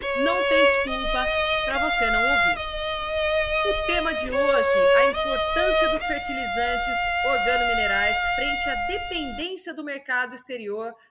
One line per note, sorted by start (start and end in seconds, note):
0.02 0.87 C#5
0.87 1.73 D#5
1.73 2.56 F5
2.56 4.27 D#5
4.32 5.13 C#5
5.13 5.99 D#5
6.00 9.42 F5